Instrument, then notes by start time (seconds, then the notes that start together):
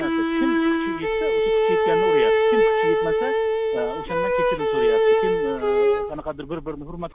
violin
0.00 E4
1.01 A4
4.08 B4
4.58 A4
5.59 G#4